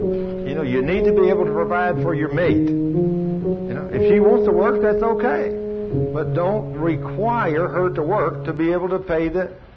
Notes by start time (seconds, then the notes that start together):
0.00 F#3
0.96 G#3
1.93 C#3
2.45 D#3
2.92 F3
3.42 F#3
3.93 G#3
5.92 C#3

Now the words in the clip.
You know, you need to be able to provide for your mate. You know, if she wants to work, that's okay. But don't require her to work to be able to pay the,